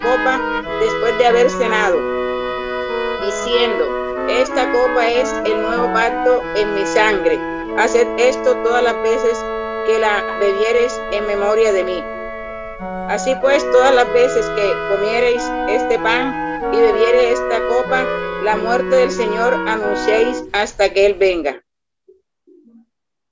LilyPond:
<<
  \new Staff \with { instrumentName = "flute" } { \time 4/4 \tempo 4 = 94 b'4 e''4 cis''4 dis''4~ | dis''4 e''4 dis''4 cis''4 | e''4 fis''4 gis''2 | e''1~ |
e''1 | fis''4 dis''4 e''2 | fis''4 gis''4 fis''8 e''8 dis''4 | d''8 cis''2~ cis''8 b'4 | }
  \new Staff \with { instrumentName = "oboe" } { \time 4/4 gis'8 ais'8 b'4. ais'8 b'4~ | b'2~ b'8 a'8 gis'4 | cis''8 b'8 a'8 b'2~ b'8 | cis''1~ |
cis''1~ | cis''4 b'2.~ | b'2 cis''4 b'4~ | b'2 ais'4 fis'4 | }
  \new Staff \with { instrumentName = "clarinet" } { \time 4/4 dis'4 gis'4 fis'2~ | fis'4 gis'8 fis'4. e'8 dis'8 | cis'16 dis'16 e'4 dis'8 e'2~ | e'2 a'2~ |
a'1~ | a'4 fis'4 gis'2 | dis'4 e'8 dis'8 cis'8 fis'4. | gis'4 fis'4. e'8 dis'4 | }
  \new Staff \with { instrumentName = "bassoon" } { \time 4/4 gis4 e4 fis4 b,4 | b8 ais8 gis8 ais8 b8 c'8 cis'8 b8 | a8 gis8 fis8 b8 e2 | a1~ |
a1 | fis4 b4 e2 | b4 e4 ais4 b4 | f4 fis2 b,4 | }
>>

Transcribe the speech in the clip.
copa después de haber cenado, diciendo, esta copa es el nuevo pacto en mi sangre. Haced esto todas las veces que la bebiereis en memoria de mí. Así pues, todas las veces que comiereis este pan y bebiere esta copa, la muerte del Señor anunciéis hasta que Él venga.